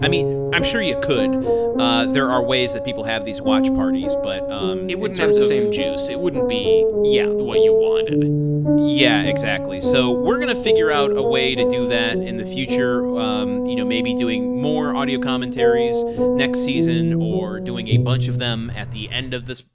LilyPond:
\new Staff \with { instrumentName = "tuba" } { \time 4/4 \tempo 4 = 104 cis4 cis'4 c'8 ais8 c'4 | cis'2 c'4 cis'4 | fis4 gis4 cis'4 b8 a8 | gis4 a4 d4 d'4 |
cis'4 b4. a8 gis8 ais8 | b4 fis4 b2~ | b2. ais4 | b4 e4 fis4 b,4 | }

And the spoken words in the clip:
i mean i'm sure you could uh, there are ways that people have these watch parties, but um, It wouldn't have the of- same juice. It wouldn't be Yeah, what you wanted. Yeah, exactly. So we're gonna figure out a way to do that in the future. Um, you know, maybe doing more audio commentaries next season, or doing a bunch of them at the end of this,